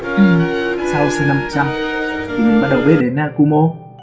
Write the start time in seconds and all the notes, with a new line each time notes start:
0.00 C#4 F4 A#4 F5
0.38 F#5
0.76 D4 B4 G#5
1.12 A#4
1.51 D#4 F#5
2.26 A#3 D4 F5
2.66 G#4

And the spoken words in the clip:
ừ. sau C500 thì mình bắt đầu biết đến Kumo.